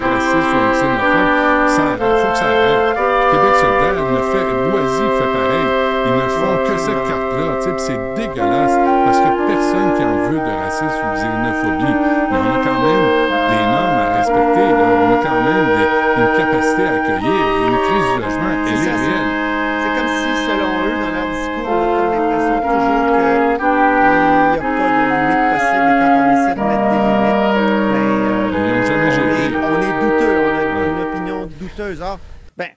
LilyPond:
<<
  \new Staff \with { instrumentName = "flute" } { \time 4/4 \tempo 4 = 61 c''4 d''4 f''2 | e''1~ | e''8 f''8 g''8 gis''4 g''4.~ | g''4. f''2 g''8~ |
g''4. ais''4 gis''4.~ | gis''2 f''2 | g''4 gis''8 fis''8 f''4 dis''4 | cis''4 b'4 ais'2 | }
  \new Staff \with { instrumentName = "oboe" } { \time 4/4 g'2 c''4 d''4 | c''1~ | c''8 ais'2.~ ais'8~ | ais'8 c''2 ais'4.~ |
ais'4. dis''8 cis''8 c''4.~ | c''2. ais'8 gis'8 | g'4 gis'2 ais'4~ | ais'4 gis'4 g'2 | }
  \new Staff \with { instrumentName = "clarinet" } { \time 4/4 e'4 d'4 a'4 g'4~ | g'1~ | g'8 f'2 dis'4.~ | dis'2~ dis'8 d'4 dis'8~ |
dis'4. g'4 dis'4.~ | dis'2 f'8 dis'8 cis'4 | d'4 dis'4 cis'4 ais4 | dis'1 | }
  \new Staff \with { instrumentName = "bassoon" } { \time 4/4 c'4 b4 a4 b4 | c'1~ | c'8 cis'4 d'4 dis'4. | d'8 c'8 ais8 gis4 ais4 dis8~ |
dis4. dis'4 gis4.~ | gis2 a4 ais4 | b4 c'4 cis'4 g4~ | g4 gis4 dis2 | }
>>